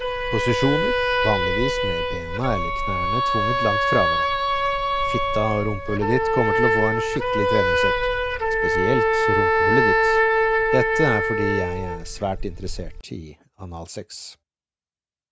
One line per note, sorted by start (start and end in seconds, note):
0.00 2.40 B4
2.42 6.00 C#5
6.00 7.19 A4
7.19 8.39 B4
8.39 11.99 A4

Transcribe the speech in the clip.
posisjoner, vanligvis med bena eller knærne tvunget langt fra hverandre. Fitta og rumpehullet ditt kommer til å få en skikkelig treningsøkt, spesielt rumpehullet ditt. Dette er fordi jeg er svært interessert i analsex.